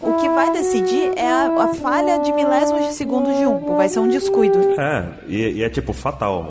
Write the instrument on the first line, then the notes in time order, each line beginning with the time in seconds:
horn
0.02 E4
0.57 F#4
1.18 E4
1.78 D4
3.01 C#4
3.60 D4
3.90 F#4
4.19 G4